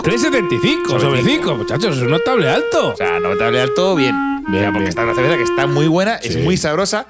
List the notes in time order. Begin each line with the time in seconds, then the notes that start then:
0.01 F4
1.99 A#4
2.96 G#4
3.91 C#4
4.41 D#4
4.93 F4